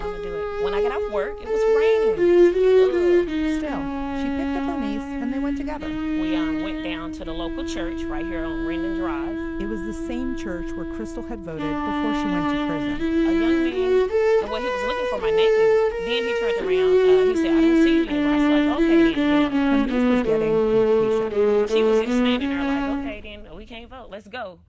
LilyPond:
\new Staff \with { instrumentName = "viola" } { \time 4/4 \tempo 4 = 83 gis'2 a'4 f'8 fis'8 | f'8 dis'8 cis'2. | dis'2 e'2~ | e'1 |
d'2 e'4 fis'8 a'8 | b'4 a'4 ais'4 fis'4 | e'4 d'4 e'8 d'8 cis'8 b8 | a4. gis8 a8 b8 cis'4 | }